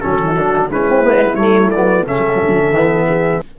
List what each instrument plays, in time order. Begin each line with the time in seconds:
0.00 tuba F#3, trombone C#4, horn F#4, trumpet A4
0.36 trombone D4
0.70 tuba G#3, trombone C#4, horn E4, trumpet B4
1.04 trombone B3
1.35 trombone A3, tuba A3, trumpet C#5
1.70 trombone B3, trumpet D5
2.05 tuba C#3, trombone C#4, horn A4, trumpet E5
2.41 tuba D3
2.75 tuba E3, trombone B3
3.07 horn G#4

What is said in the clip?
sollte man jetzt also eine Probe entnehmen, um zu gucken, was das jetzt ist.